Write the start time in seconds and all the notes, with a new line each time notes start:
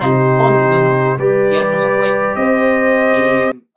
0.00 C3 D#4 G4 C5
1.17 G3 G4 B4 D5
2.35 C4 C5 D#5